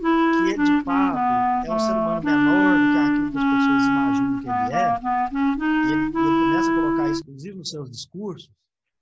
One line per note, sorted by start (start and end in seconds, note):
0.00 0.54 E4
0.54 0.82 D4
0.85 1.11 C#4
1.11 1.65 B3
1.65 2.21 A3
2.22 3.31 D4
3.31 4.42 C#4
4.44 4.70 B3
4.70 4.98 A#3
5.01 5.29 B3
5.31 5.56 C#4
5.56 6.11 D#4
6.11 7.22 E4